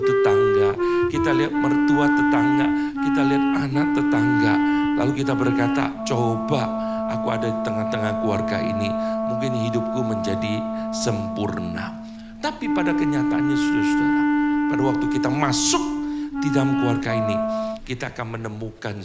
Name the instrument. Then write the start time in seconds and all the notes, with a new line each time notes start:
clarinet
0.00 G4
0.75 F4
1.10 E4
1.49 D4
2.92 C#4
3.71 D4
5.18 C#4
5.92 A3
12.61 D4
16.30 C#4
17.04 A3